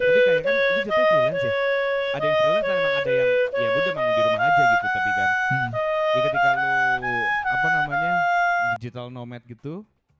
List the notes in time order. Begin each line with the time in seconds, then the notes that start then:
0.00 B4
0.43 C#5
0.88 D#5
1.32 C#5
2.19 D#5
2.62 C#5
3.05 B4
3.52 C#5
3.95 D#5
4.38 F5
4.81 F#5
5.72 D#5
6.33 F5
6.55 F#5
7.01 G#5
7.43 F#5
7.90 F5